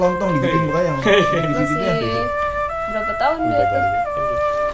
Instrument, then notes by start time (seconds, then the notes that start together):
flute
0.01 C5
1.02 D5
1.35 E5
2.01 D5
2.68 E5
3.37 F5
4.04 D5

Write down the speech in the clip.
lontong digituin pokoknya yang gitu-gitu masih dah. berapa tahun dia Udah tuh.